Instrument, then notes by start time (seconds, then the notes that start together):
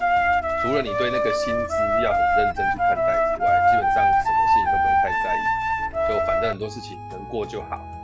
flute
0.00 F5
0.41 E5
0.85 D5
1.69 E5
2.10 F5
2.56 G5
2.78 F5
2.95 E5
3.38 F5
3.81 G5
4.24 A5
4.65 G5
5.06 A5
5.93 E5